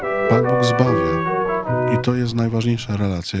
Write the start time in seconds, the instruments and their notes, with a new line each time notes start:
0.00 tuba G3, trombone G4, horn B4, trumpet E5
0.24 tuba A3
0.42 tuba B3, trombone F#4, trumpet D5
0.84 tuba E3, trombone G4, trumpet C#5
1.25 tuba F#3, trombone F#4, horn A#4
1.47 trombone E4
1.64 tuba B2, trombone D#4, horn F#4, trumpet B4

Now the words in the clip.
Pan Bóg zbawia. I to jest najważniejsza relacja.